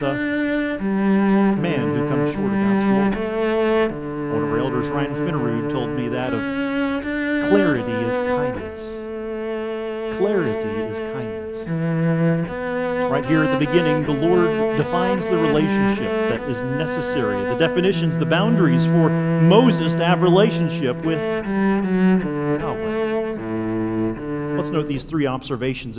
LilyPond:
\new Staff \with { instrumentName = "cello" } { \time 4/4 \tempo 4 = 77 d'4 g4 d4 g4 | a4 d2. | cis'4 d'4 b4 a4~ | a2. e4 |
b4 c'8 b8 a4 b8 a8 | g8 a8 b2 e4~ | e2. a8 g8 | fis8 d8 a4 a,4 d4 | }